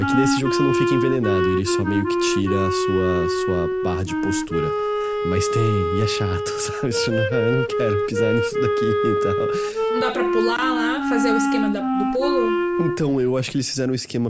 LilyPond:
\new Staff \with { instrumentName = "clarinet" } { \time 4/4 \tempo 4 = 148 cis'4 f'2 fis'4 | f'8 dis'8 f'4 fis'2~ | fis'2 dis'4 gis'4~ | gis'1~ |
gis'4 ais'8 c''8 ais'4 gis'4 | ais'4 gis'2. | a'4 f'4 dis'4 cis'4~ | cis'4 c'4 f'2 | }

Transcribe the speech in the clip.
É que nesse jogo você não fica envenenado, ele só meio que tira a sua, sua barra de postura. Mas tem, e é chato, sabe? Eu não quero pisar nisso daqui e tal. Não dá para pular lá, fazer o esquema da, do pulo? Então, eu acho que eles fizeram o esquema.